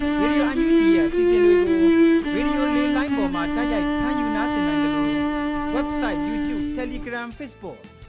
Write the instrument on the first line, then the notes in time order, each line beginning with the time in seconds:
viola
0.00 D4
0.55 E4
1.12 F4
1.67 E4
2.24 D4
3.08 C#4
3.32 D4